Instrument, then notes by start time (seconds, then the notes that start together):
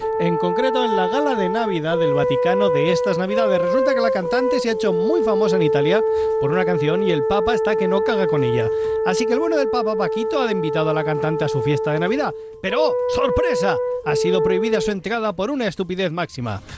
horn
0.00 A4
1.88 B4
3.26 C5
4.21 B4
4.69 A4
12.67 B4
14.04 A4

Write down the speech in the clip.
En concreto, en la gala de Navidad del Vaticano de estas Navidades, resulta que la cantante se ha hecho muy famosa en Italia por una canción y el Papa está que no caga con ella. Así que el bueno del Papa Paquito ha invitado a la cantante a su fiesta de Navidad. Pero, ¡oh, ¡sorpresa! Ha sido prohibida su entrada por una estupidez máxima.